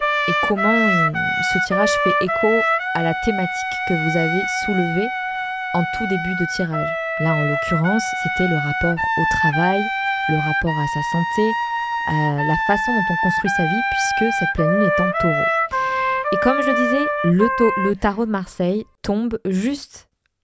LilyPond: \new Staff \with { instrumentName = "trumpet" } { \time 4/4 \tempo 4 = 107 d''4 e''4 fis''4 d''4 | e''4 fis''2.~ | fis''1 | e''2 fis''2 |
a''4 g''2 ais''4~ | ais''2 a''2 | g''2 d''4 e''4 | c''4 d''2 c''4 | }